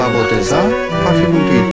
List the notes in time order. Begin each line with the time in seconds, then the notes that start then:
0.00 A#3 F#4 C#5 F#5
0.46 B3 B4 D5
0.69 C#5
0.89 E3 G4 D5
1.12 E4
1.29 F#3 C#4 A#4 C#5
1.55 D4
1.63 E4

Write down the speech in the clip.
va boteza, boteza, va fi mhm. mântuit.